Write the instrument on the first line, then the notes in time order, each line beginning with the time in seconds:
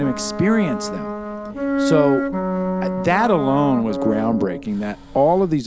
bassoon
0.00 G#3
1.53 C#4
2.31 F#3
3.08 G#3
3.84 C#3